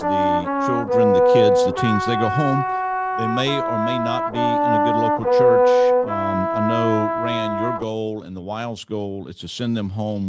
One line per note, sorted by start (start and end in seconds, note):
0.00 0.43 D4
0.43 0.86 C#4
0.86 1.73 B3
1.75 3.46 F#4
3.46 4.33 E4
4.33 5.20 D4
5.23 6.07 B3
6.07 7.81 E4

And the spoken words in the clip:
The children, the kids, the teens, they go home. They may or may not be in a good local church. Um, I know, Rand, your goal and the Wild's goal is to send them home